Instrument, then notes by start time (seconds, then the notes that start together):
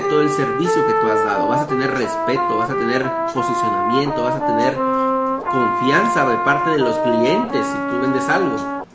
trombone
0.00 G4
0.64 A4
1.33 D4
1.69 G4
2.02 E4
2.35 F4
2.69 G4
3.02 E4
3.35 F4
4.08 D#4
4.39 D4
4.74 C4
5.46 F4
6.79 D#4
7.47 C#4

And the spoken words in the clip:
de todo el servicio que tú has dado. Vas a tener respeto, vas a tener posicionamiento, vas a tener confianza de parte de los clientes si tú vendes algo,